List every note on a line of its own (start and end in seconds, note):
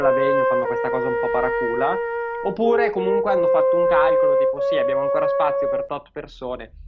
0.00 0.64 C5
0.64 2.59 A#4
2.61 2.94 G#4
2.94 3.25 A#4
3.25 4.56 C5
4.56 5.86 C#5